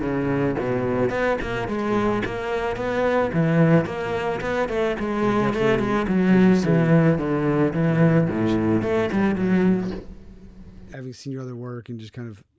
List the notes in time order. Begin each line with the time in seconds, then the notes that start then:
0.00 C#3
0.59 B2
1.09 B3
1.41 A#3
1.67 G#3
2.24 A#3
2.76 B3
3.33 E3
3.85 A#3
4.41 B3
4.68 A3
4.99 G#3
5.53 A3
5.78 G#3
6.08 F#3
6.63 E3
7.18 D3
7.73 E3
8.29 A2
8.82 A3
9.12 G3
9.35 F#3